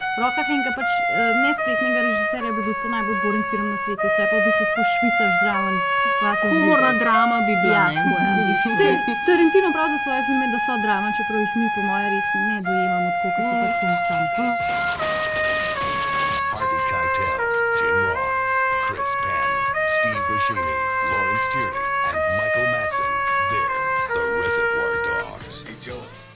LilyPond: \new Staff \with { instrumentName = "trumpet" } { \time 4/4 \tempo 4 = 76 fis''4 f''4 dis''4 cis''4~ | cis''4 dis''4 f''4 cis''4 | dis''4 f''4 g''4 gis''4~ | gis''1 |
f''2. dis''4 | cis''4 c''4 ais'4 c''4 | cis''4 dis''8 cis''8 c''4. cis''8 | dis''4 cis''4 c''8 ais'4. | }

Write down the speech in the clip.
rokah enega pač eh, nespretnega režiserja bi bil to najbolj boring film na svetu. Tle pa v bistvu skozi švicaš zraven. pa se Humorna zgubi. drama bi bila, Ja, ne? tako je. V bistvu. Saj Tarantino prav za svoje filme, da so drama, čeprav jih mi, po mojem, res ne dojemamo tako, kot so pač ulicam. Harvey Keitel, Tim Roth, Chris Penn, Steve Buscemi, Lawrence Tierney, and Michael Madsen. They're the Reservoir Dogs. Hey, Joe,